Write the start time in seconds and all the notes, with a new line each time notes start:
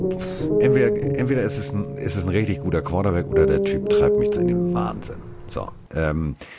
0.00 F#3
0.39 D#3
0.49 G#3
1.01 C#3
3.30 G3
3.83 G#3
4.35 F3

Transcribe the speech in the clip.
entweder, entweder ist es ein, ist es ein richtig guter Quarterback oder der Typ treibt mich in den Wahnsinn. So, ähm,